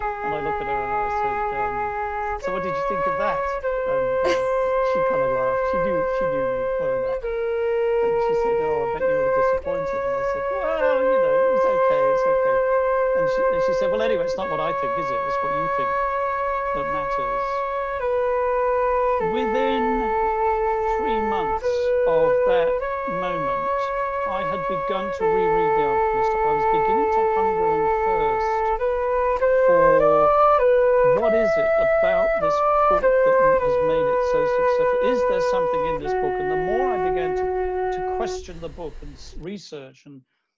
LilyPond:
\new Staff \with { instrumentName = "flute" } { \time 4/4 \tempo 4 = 50 gis'2 cis''4 c''4~ | c''2 ais'4. c''8 | cis''4 c''2. | cis''2. b'4 |
a'2 b'4 cis''4~ | cis''4 a'2. | b'8 c''8 d''8 b'8 e''4 d''8 c''8 | b'2 fis'2 | }